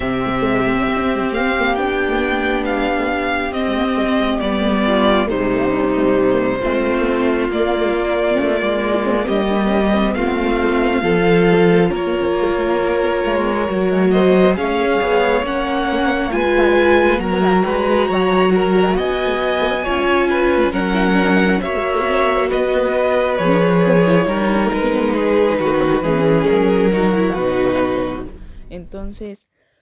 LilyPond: <<
  \new Staff \with { instrumentName = "violin" } { \time 4/4 \tempo 4 = 68 e''4. f''8 g''4 f''4 | dis''4 d''4 c''2~ | c''8 d''2 dis''4 f''8~ | f''4. cis''2~ cis''8 |
dis''8 f''4 fis''4 gis''4 ais''8~ | ais''4. gis''2 fis''8~ | fis''8 e''4 dis''4 cis''4. | b'2 ais'4 b'4 | }
  \new Staff \with { instrumentName = "violin" } { \time 4/4 g'1~ | g'4. f'8 dis'4. f'8~ | f'2~ f'8 g'4 f'8~ | f'8 a'4 ais'2~ ais'8 |
c''8 cis''2 b'4 ais'8 | b'8 cis''8 ais'8 dis''4 cis''8 b'8 ais'8~ | ais'8 cis''4 b'2 ais'8~ | ais'8 gis'8 fis'8 gis'4 fis'4. | }
  \new Staff \with { instrumentName = "viola" } { \time 4/4 c'2 d'2 | c'4 b4 g4. c'8~ | c'8 ais2. c'8~ | c'8 f'2. fis'8~ |
fis'8 gis'4 cis'4 f'4 fis'8~ | fis'2~ fis'8 f'4 cis'8~ | cis'8 fis'2 gis'4 dis'8~ | dis'4. cis'4 dis'16 e'16 dis'4 | }
  \new Staff \with { instrumentName = "cello" } { \time 4/4 c4 c'4 b2 | c'4 g4 c4. a8~ | a8 ais4 a16 gis8. g4 a8~ | a8 f4 ais4. gis8 fis8~ |
fis8 cis'8 b8 ais4 gis4 fis8 | gis8 fis4 b4 cis'4 fis8~ | fis8 ais4 b4 f4 g8 | gis4 dis8 e8 fis4 b,4 | }
>>